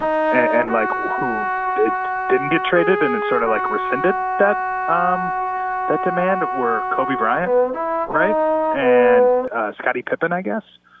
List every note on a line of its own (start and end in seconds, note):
0.00 0.67 D#4
0.68 2.74 F#4
2.74 3.43 G#4
3.45 7.41 F#4
7.42 7.73 B3
7.73 8.08 E4
8.12 8.79 D#4
8.79 9.48 B3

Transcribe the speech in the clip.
and, and like who it didn't get traded and it sort of like rescinded that um that demand were Kobe Bryant, right, and uh, Scottie Pippen, I guess.